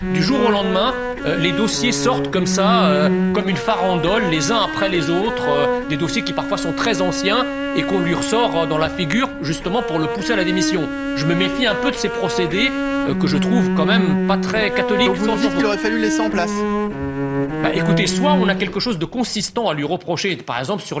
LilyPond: \new Staff \with { instrumentName = "cello" } { \time 4/4 \tempo 4 = 103 fis8 gis8 a8 b8 cis'4 cis4 | fis2 ais4 b8 cis'8 | dis'8 cis'8 b4 cis'2~ | cis'1~ |
cis'8 ais4 dis'4 cis'4. | b8 ais4 cis'4 fis4.~ | fis4 b4 cis'4 dis'4 | gis4 cis4 dis8 e8 fis4 | }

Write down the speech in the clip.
du jour au lendemain, euh, les dossiers sortent comme ça, euh, comme une farandole, les uns après les autres, euh, des dossiers qui parfois sont très anciens et qu'on lui ressort dans la figure justement pour le pousser à la démission. Je me méfie un peu de ces procédés que je trouve quand même pas très catholiques. Donc vous nous dites qu'il aurait fallu laisser en place bah, écoutez, soit on a quelque chose de consistant à lui reprocher, par exemple sur